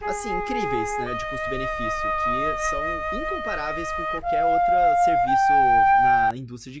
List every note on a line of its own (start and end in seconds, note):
0.01 1.05 G#4
1.05 4.21 D#5
4.22 5.26 F5
5.26 6.31 G5